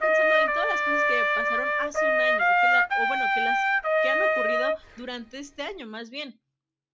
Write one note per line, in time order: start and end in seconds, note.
0.00 0.47 D#5
0.47 1.91 D5
1.94 2.39 D#5
2.39 2.87 F5
2.90 3.83 G5
3.83 4.79 D#5